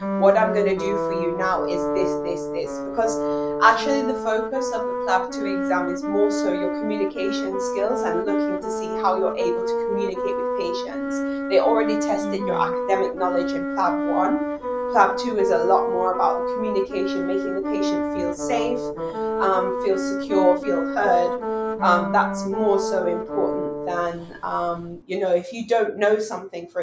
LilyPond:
\new Staff \with { instrumentName = "bassoon" } { \time 4/4 \tempo 4 = 80 g8 fis8 e4 d4. cis8 | d4 a4 b4 cis'4 | d'4. cis'8 b8 a8 d'8 a8~ | a8 ais4 b4 cis'4 d'8~ |
d'8 b4 cis'4 d'4 b8~ | b8 ais4 b4 cis'4 d'8~ | d'8 d8. e16 a8 b8 cis'8 d'8 cis'8 | b8 a8 g4 a4 d4 | }